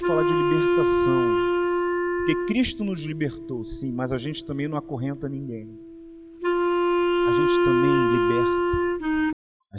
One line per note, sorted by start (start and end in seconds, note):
0.00 2.55 F4
2.55 6.42 E4
6.42 8.99 F4
8.99 9.32 D#4